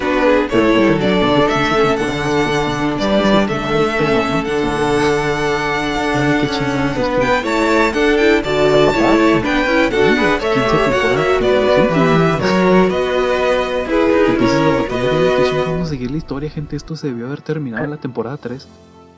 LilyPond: <<
  \new Staff \with { instrumentName = "violin" } { \time 4/4 \tempo 4 = 121 b'4 cis''4 d''4 e''4 | fis''2 d''4 e''4~ | e''4 fis''2.~ | fis''2~ fis''8 g''8 a''4 |
fis''8 g''8 a''2 g''4 | fis''4 e''4 fis''8 e''8 d''4 | e''4 cis''4 dis''2 | b'4 cis''4 dis''2 | }
  \new Staff \with { instrumentName = "violin" } { \time 4/4 fis'8 gis'8 a'2.~ | a'2 b'4 a'4~ | a'1~ | a'2 b'4 cis''4 |
a'4 d''4 cis''4 b'4 | a'8 b'8 cis''2 b'4~ | b'4 ais'4 b'2 | gis'4 ais'4 b'2 | }
  \new Staff \with { instrumentName = "viola" } { \time 4/4 d'4 e'4 d'4. cis'8 | d'1 | cis'4 d'2.~ | d'2. e'4 |
d'8 e'8 fis'4 e'4 d'8 e'8 | fis'8 gis'8 a'8 g'8 fis'2 | g'4 fis'2. | e'2 fis'2 | }
  \new Staff \with { instrumentName = "cello" } { \time 4/4 b4 a8 g8 fis8 d8 a4 | d2 g4 a4~ | a4 d2. | d'4 cis'4 b4 a4 |
d'4 d4 a4 b8 cis'8 | d'4 a4 ais4 b4 | e4 fis4 b2 | e'8 dis'8 cis'4 b2 | }
>>